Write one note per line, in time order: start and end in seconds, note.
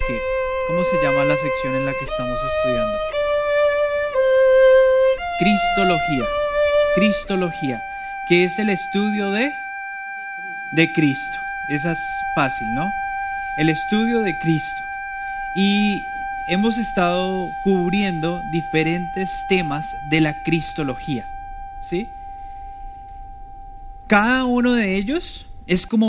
0.00 2.06 C5
2.08 3.11 D#5
3.12 4.14 D5
4.14 5.17 C5
5.17 6.20 F5
6.20 7.24 D5
7.27 25.89 G5